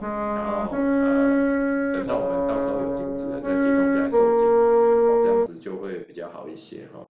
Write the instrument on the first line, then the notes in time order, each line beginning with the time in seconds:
bassoon
0.00 G#3
0.70 C#4
2.05 C#3
3.41 C#4
4.11 A#3